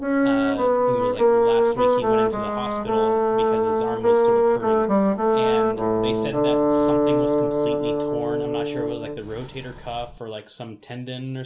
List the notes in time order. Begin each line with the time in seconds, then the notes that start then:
0.00 C#4
0.56 B3
1.17 A#3
1.75 B3
2.01 A3
2.31 G#3
2.86 A3
4.02 A#3
4.61 A3
4.87 G3
5.16 A3
5.76 A2
6.31 D3